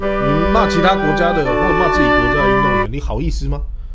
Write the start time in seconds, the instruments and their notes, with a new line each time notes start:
0.00 bassoon G3, clarinet G4, oboe B4, flute D5
0.96 flute G5
1.42 bassoon D3, clarinet F#4, oboe D5, flute A5
1.92 bassoon D4
2.36 bassoon G3, clarinet G4, flute B5
2.62 clarinet F#4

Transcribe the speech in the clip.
你骂其他国家的，或者骂自己国家的运动员，你好意思吗？